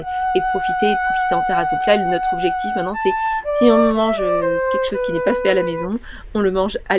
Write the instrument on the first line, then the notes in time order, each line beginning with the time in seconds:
flute
0.00 F#5
2.93 A5
3.44 D5
3.94 E5
4.17 D5
4.41 C5
4.92 B4